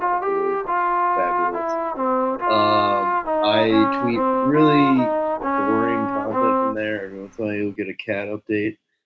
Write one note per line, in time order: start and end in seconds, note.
0.00 0.21 F4
0.21 0.65 G4
0.67 1.53 F4
1.53 1.95 E4
1.95 2.39 C4
2.39 3.25 F4
3.25 3.68 D#4
3.69 4.13 C#4
4.13 4.53 C4
4.53 4.97 F4
4.97 5.40 D#4
5.42 6.29 C#4
6.32 6.76 C4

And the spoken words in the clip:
added the word fabulous. Um, I tweet really boring content from there. Every once in a while, you'll get a cat update.